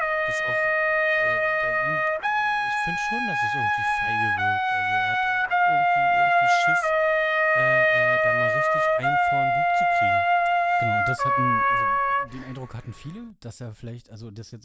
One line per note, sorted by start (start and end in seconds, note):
0.00 2.18 D#5
2.22 4.37 G#5
4.37 5.46 F#5
5.50 6.82 F5
6.82 9.00 D#5
9.02 11.18 F5
11.18 12.27 C#5